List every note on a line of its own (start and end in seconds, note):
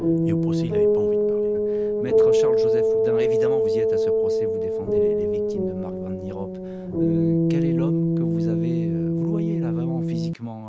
0.00 0.69 E3
0.69 2.07 G#3
2.08 4.84 A3
4.86 5.54 G#3
5.54 6.92 F#3
6.93 10.34 E3